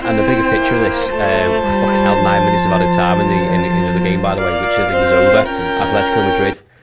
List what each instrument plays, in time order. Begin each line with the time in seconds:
0.00 cello C4, viola E4, violin C5 G5
0.55 cello A#3
1.07 cello A3, viola F4, violin A5
1.62 cello G3
2.19 cello F3
4.34 cello A#3, violin D5 F5
4.92 cello C4, violin C5
5.44 cello C#4, violin A#4 G5